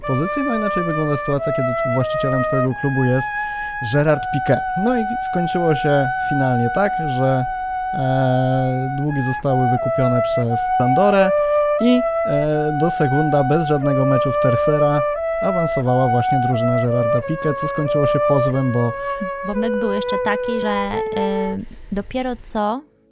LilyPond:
\new Staff \with { instrumentName = "flute" } { \time 4/4 \tempo 4 = 89 d''2 e''4 dis''4 | gis''2 fis''2~ | fis''1~ | fis''4. gis''8 fis''8 e''4 fis''8~ |
fis''8 d''4 e''4 fis''4.~ | fis''8 d''2 e''4 fis''8~ | fis''8 e''8 d''8 cis''4 d''4 cis''8~ | cis''4 b'2 a'4 | }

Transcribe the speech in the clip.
pozycji. No inaczej wygląda sytuacja, kiedy właścicielem twojego klubu jest Gerard Piqué. No i skończyło się finalnie tak, że e, długi zostały wykupione przez Andorę i e, do Segunda bez żadnego meczu w Tercera awansowała właśnie drużyna Gerarda Piqué, co skończyło się pozwem, bo Bo myk był jeszcze taki, że y, dopiero co